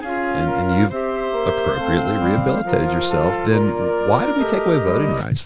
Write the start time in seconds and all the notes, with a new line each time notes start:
0.00 C#4 F4 G#4 F5
0.46 A#4
0.89 C4 G4 C5 E5
1.31 A#3
1.74 A3 C4 F5
2.19 G3
2.63 F3 F4 A#4
3.09 A4
3.50 A#3 A#4 D5
4.37 A3 G4 D#5
4.83 G3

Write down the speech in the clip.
and and you've appropriately rehabilitated yourself, then why do we take away voting rights?